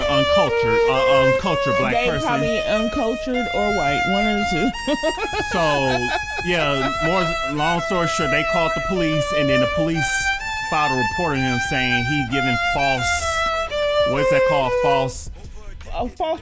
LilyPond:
\new Staff \with { instrumentName = "violin" } { \time 4/4 \tempo 4 = 127 d''4 ais'4 c''4 cis''4 | dis''2. f''4~ | f''2 ais''4 gis''4~ | gis''2 e''2 |
fis''8 e''2~ e''8 d''4~ | d''4 g''4 a''2 | g''2 f''4 g''8 f''8 | e''4 d''4 c''4 b'4 | }